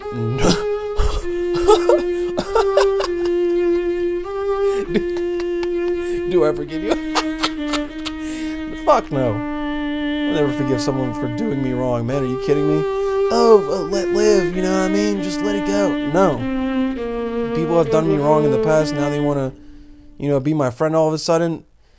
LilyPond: \new Staff \with { instrumentName = "viola" } { \time 4/4 \tempo 4 = 99 gis'2 f'2 | g'4 f'2 g'4 | f'2. dis'4~ | dis'8 d'8 dis'2 d'4~ |
d'1 | g'2. f'4 | dis'4 d'2 c'4 | ais4. a16 g16 a4 d'4 | }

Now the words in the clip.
No. Do, do i forgive you? Fuck no. I'll never forgive someone for doing me wrong. Man are you kidding me? Oh let live you know what i mean? Just let it go. No people have done me wrong in the past now they want to you know be my friend all of a sudden